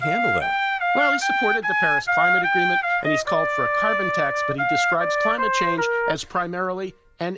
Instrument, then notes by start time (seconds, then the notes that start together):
trumpet
0.00 F5
0.40 G5
0.80 F5
1.20 G5
1.62 G#5
2.06 F5
2.43 G5
2.82 F5
3.03 D#5
3.26 D5
4.57 F5
4.99 D5
5.38 C5
5.77 A#4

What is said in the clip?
handle that? Well, he supported the Paris Climate Agreement and he's called for a carbon tax, but he describes climate change as primarily an